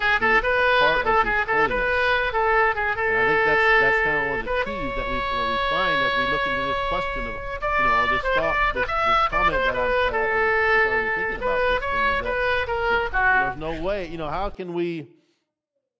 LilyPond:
\new Staff \with { instrumentName = "oboe" } { \time 4/4 \tempo 4 = 142 gis'8 a'8 b'4. a'8 gis'8 a'8 | b'4. a'4 gis'8 a'4~ | a'2~ a'8 b'8 cis''4~ | cis''1~ |
cis''2 d''4. c''8 | d''8. b'16 e''4 d''8 c''8 b'4 | a'2. b'4 | cis''4 b'4 ais'4 fis'4 | }